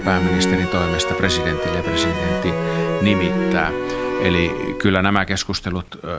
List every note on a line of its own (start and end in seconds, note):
0.00 0.62 F#3
0.00 0.62 C#4
0.00 0.62 A#4
0.00 1.21 F#5
0.62 1.21 A#3
0.62 1.82 F#4
0.62 1.22 C#5
1.21 1.50 B3
1.21 3.04 B4
1.21 1.82 D#5
1.50 1.81 A#3
1.82 2.12 G#3
1.82 2.13 E4
1.82 2.13 E5
2.12 2.42 F#3
2.12 2.42 F#4
2.12 2.43 D#5
2.42 3.03 E3
2.42 3.03 G#4
2.42 3.64 C#5
3.03 3.62 F#3
3.03 3.34 F#4
3.03 3.65 A#4
3.34 3.65 E4
3.62 4.83 B2
3.62 4.87 D4
3.62 4.87 F#4
3.62 4.88 B4